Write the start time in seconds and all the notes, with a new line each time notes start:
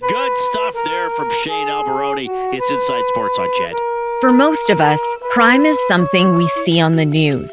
0.01 B4
0.73 A#4
1.46 G#4
2.22 F#4
2.57 B4
3.70 A#4
5.20 B4
5.95 C#5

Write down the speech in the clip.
Good stuff there from Shane Albahrani. It's Inside Sports on CHED. For most of us, crime is something we see on the news.